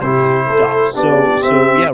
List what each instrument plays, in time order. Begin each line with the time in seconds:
0.00 tuba C3, trombone E4, horn G4, trumpet C5
0.46 tuba A3, horn A4
0.94 tuba B3, trombone D4, horn G4, trumpet D5
1.40 trombone C4, tuba C4, trumpet E5